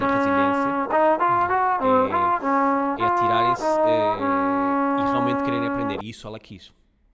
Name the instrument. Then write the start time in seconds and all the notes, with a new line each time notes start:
trombone
0.00 C#4
0.91 D#4
1.19 F4
1.49 F#4
1.79 C4
2.11 F4
2.41 C#4
2.99 F4
3.59 D#4
4.18 C#4